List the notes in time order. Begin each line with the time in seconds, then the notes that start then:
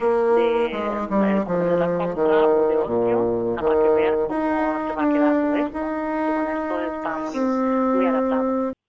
0.00 A#3
0.71 G#3
1.09 G3
1.46 F3
2.15 D#3
2.86 A#2
3.59 D#3
4.29 D#4
4.98 D4
5.73 D#4
7.32 C4